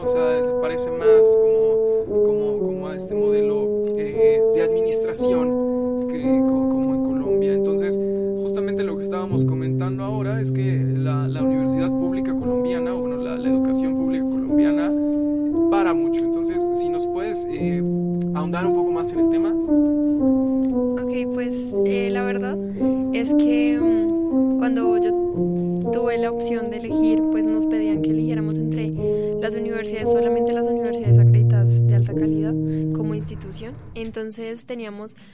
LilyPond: \new Staff \with { instrumentName = "tuba" } { \time 4/4 \tempo 4 = 58 b4 a4 gis8 fis8 gis4 | a4 b4 c'4 g4~ | g4 c2 c'4 | b4 c'4 d'4 e'4 |
f'4 f4 f'8 e'8 d'8 c'8 | b4 g4 c'8 d'8 e'8 c'8 | f'8 f8 ais4 dis'4 dis4 | gis4 ais4 ais,4 dis4 | }